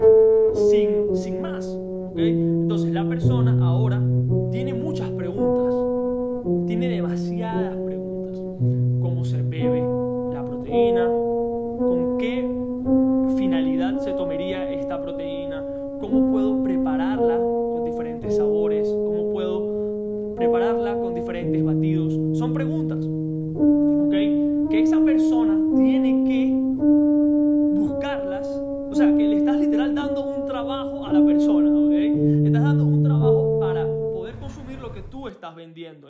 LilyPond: \new Staff \with { instrumentName = "tuba" } { \time 4/4 \tempo 4 = 56 a8 gis8 fis4 e4 b,4 | fis4 b4 f4 fis4 | b,4 b4 ais4 b4 | c'4 cis'2 c'4 |
ais4 gis2 ais4 | dis2 d'4 dis'4 | c'4 d'4 cis'4 d'4 | cis'4 d'4 d4 a4 | }